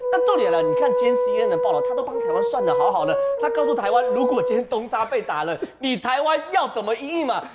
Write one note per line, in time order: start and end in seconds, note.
0.00 2.11 B4
2.11 2.52 A#4
2.52 2.95 B4
2.96 3.38 C#5
3.38 3.80 A#4
3.82 4.66 B4